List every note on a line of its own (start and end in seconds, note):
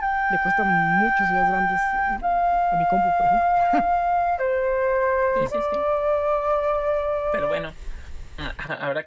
0.00 2.18 G5
2.21 4.38 F5
4.38 5.47 C5
5.49 7.68 D5